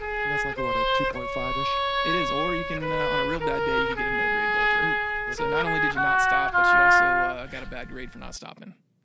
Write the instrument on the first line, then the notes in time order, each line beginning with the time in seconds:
oboe
0.00 G#4
0.56 C5
1.14 C#5
2.80 B4
3.40 A#4
3.95 G#4
5.37 A#4
5.64 G#4
5.95 F#4
6.52 F4